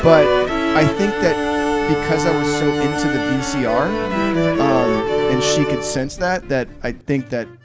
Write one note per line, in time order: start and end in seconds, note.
0.00 0.47 B3
0.00 0.48 F#4
0.00 0.47 B4
0.00 0.46 D5
0.46 0.95 C#4
0.46 0.96 E4
0.46 3.63 A4
0.46 0.93 E5
0.95 1.88 D4
0.95 4.13 D4
0.95 4.09 F#5
1.90 2.93 D3
2.93 3.39 D4
3.39 3.62 C#4
3.65 3.87 B3
3.65 4.57 B4
3.87 4.10 A3
4.09 4.34 G3
4.09 4.82 E4
4.09 4.33 E5
4.34 4.56 E3
4.34 4.56 D5
4.56 4.79 A3
4.56 5.97 A4
4.56 5.02 C#5
4.82 5.05 A2
4.82 4.94 F#4
4.94 5.06 G4
5.05 5.98 D3
5.05 6.00 F#4
5.05 6.01 D5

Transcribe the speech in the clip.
but I think that because I was so into the VCR, Hmm. um, and she could sense that, that I think that